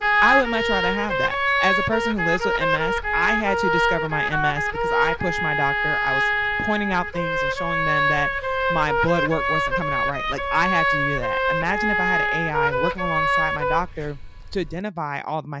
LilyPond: \new Staff \with { instrumentName = "oboe" } { \time 4/4 \tempo 4 = 139 gis'4 ais'4. c''8 cis''4~ | cis''8 ais'8 gis'8 ais'8 c''8 ais'8 gis'4 | ais'4. gis'8 fis'8 gis'8 ais'4 | gis'1~ |
gis'8 c''4 cis''2 c''8~ | c''8 ais'8 c''8 cis''4 c''16 cis''8. dis''8 | cis''2 c''4 gis'4~ | gis'4 ais'8 b'8 cis''4. b'8 | }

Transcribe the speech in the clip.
I would much rather have that as a person who lives with MS, I had to discover my MS because I pushed my doctor. I was pointing out things and showing them that my blood work wasn't coming out right. Like I had to do that. Imagine if I had an AI working alongside my doctor to identify all of my